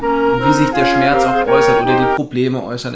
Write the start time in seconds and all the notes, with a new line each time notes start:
0.00 A#3 C#4 A#4 A#5
0.38 C4 D#4
0.72 C#4 F4 G#4 F5
1.09 C4 G4 A#4
1.26 G#4 C5
1.45 A#3 A#4 C#5 G5
1.83 D#4 G4 C5
2.01 A#4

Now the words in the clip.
wie sich der Schmerz auch äußert oder die Probleme äußern.